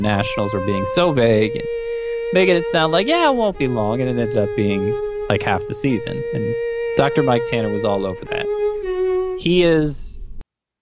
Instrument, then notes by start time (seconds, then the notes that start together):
viola
0.00 C5
1.15 A#4
3.53 G#4
5.89 A#4
8.25 G#4
8.82 F#4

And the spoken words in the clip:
Nationals were being so vague and making it sound like yeah it won't be long and it ended up being like half the season and Dr. Mike Tanner was all over that. He is